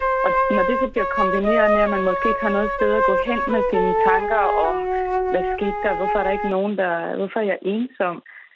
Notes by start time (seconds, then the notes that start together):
0.00 C5
0.96 C#5
1.42 D#5
1.86 C#5
2.78 C5
3.25 C#5
3.48 B4
3.72 A4
4.19 G#4
4.63 F#4
5.58 G#4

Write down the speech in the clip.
Og når det så bliver kombineret med, at man måske ikke har noget sted at gå hen med sine tanker om, hvad skete der, hvorfor er der ikke nogen, der, hvorfor er jeg ensom,